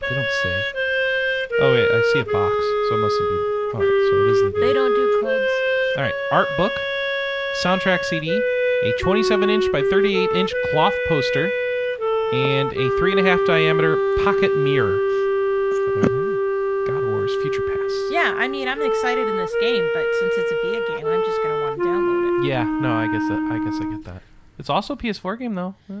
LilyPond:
\new Staff \with { instrumentName = "clarinet" } { \time 4/4 \tempo 4 = 80 cis''4 c''4 ais'4 gis'4~ | gis'4 g'4 gis'4 c''4 | cis''2. b'4 | fis'4 g'8 a'8 b'2 |
a'4 g'2.~ | g'1~ | g'4 a'4 ais'2 | a'4 f'4 dis'2 | }